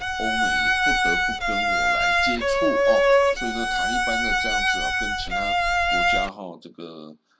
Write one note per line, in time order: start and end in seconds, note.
0.00 1.40 F#5
1.40 2.37 F5
2.40 3.36 C#5
3.36 5.29 F#5
5.30 6.27 F5